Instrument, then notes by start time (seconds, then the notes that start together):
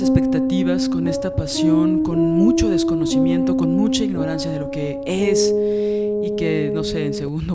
tuba
0.00 C4
1.04 C#4
1.54 D#4
2.12 E4
3.09 C4
4.16 C#4
5.18 G#3